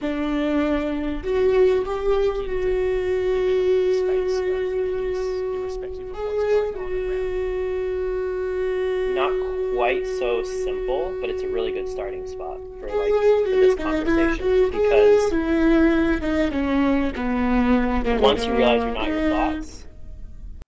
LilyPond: \new Staff \with { instrumentName = "viola" } { \time 4/4 \tempo 4 = 98 d'2 fis'4 g'4 | fis'1~ | fis'2 gis'4 fis'4~ | fis'1~ |
fis'1~ | fis'4 gis'4 fis'8 dis'8 e'8 fis'8 | gis'4 e'4. dis'8 cis'4 | b4. ais16 gis16 ais4 dis'4 | }